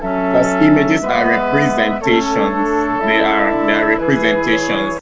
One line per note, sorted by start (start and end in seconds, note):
0.00 1.01 F#3
0.00 1.01 C#4
0.00 1.00 A4
0.00 2.00 E5
1.01 2.01 G#3
1.01 2.01 B3
1.01 2.01 B4
2.00 2.97 A3
2.00 2.51 C#4
2.00 4.00 A4
2.00 3.00 C#5
2.51 3.00 D4
2.97 3.47 C#3
2.97 4.99 E4
2.97 3.98 E5
3.49 3.99 D3
3.98 4.99 E3
3.98 4.99 G#4
3.98 4.48 B4
4.50 4.99 C#5